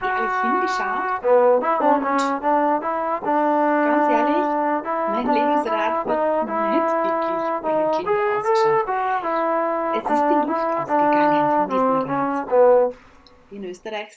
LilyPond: \new Staff \with { instrumentName = "trombone" } { \time 4/4 \tempo 4 = 149 fis'2. b4 | e'8 d'8 cis'4 d'4 e'4 | d'1 | e'4 d'4 e'4 dis'4 |
e'2. dis'4 | gis'4 a'4 fis'4 e'4~ | e'4 d'4 e'4 d'4~ | d'4 c'4 cis'4 b4 | }